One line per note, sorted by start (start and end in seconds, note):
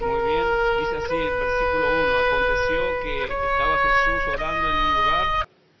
0.00 1.09 A#4
1.09 3.27 B4
3.28 4.37 C#5
4.37 5.44 D#5